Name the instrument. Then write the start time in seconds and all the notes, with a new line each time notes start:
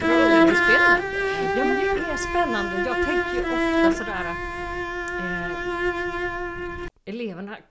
cello
0.00 E4
0.50 F4
0.98 G4
1.98 F4
3.43 E4
3.93 F4